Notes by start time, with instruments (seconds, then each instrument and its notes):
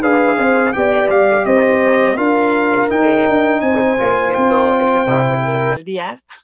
0.00 tuba D4, trombone G#4, horn B4, trumpet F5
0.37 tuba C4, horn C5
0.72 tuba B3, trombone G4, horn D5, trumpet G5
1.09 tuba G3, trumpet F5
1.45 tuba C4, horn C5, trumpet D#5
2.16 tuba D4, trombone F4, horn A#4, trumpet F5
2.88 trombone D#4, tuba D#4, trumpet G5
3.28 tuba D4
3.60 tuba C4, horn C5, trumpet G#5
3.97 tuba A#3, trombone F4
4.33 tuba C4, trumpet G5
5.06 tuba C3, trombone E4
5.44 horn A#4